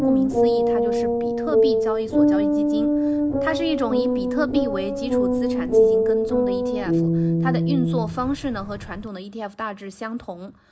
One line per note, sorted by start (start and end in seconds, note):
0.00 0.30 C4
0.33 1.50 A#3
1.50 2.09 A3
2.11 3.30 D4
3.32 3.89 C#4
3.89 4.49 B3
4.52 5.09 C#4
5.09 5.68 B3
5.70 6.29 A3
6.29 6.85 B3
6.85 8.04 E3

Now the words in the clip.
顾名思义，它就是比特币交易所交易基金。它是一种以比特币为基础资产进行跟踪的 ETF，它的运作方式呢和传统的 ETF 大致相同。